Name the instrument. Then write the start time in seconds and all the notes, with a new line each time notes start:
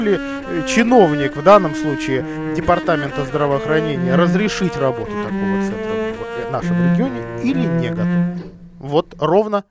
cello
0.00 C#4
0.43 C4
0.89 D4
1.32 D#4
2.19 D#3
2.64 D#4
2.86 D4
3.10 C4
3.28 A#3
3.53 A3
3.94 F3
4.40 A#3
5.06 G#3
5.29 G3
5.71 A3
6.14 A#3
6.62 F3
7.03 A#2
7.52 E3
7.95 F3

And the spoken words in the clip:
ли э, чиновник, в данном случае Департамента здравоохранения, разрешить работу такого центра в э, нашем регионе или не готов. Вот ровно